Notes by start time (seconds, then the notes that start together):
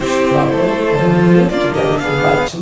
0.00 C4 E4 G4 C5
0.49 A3 A4
0.99 F3 F4
1.48 A#3 D4 F4 D5
1.73 G4 D#5
1.99 B3 G#4 F5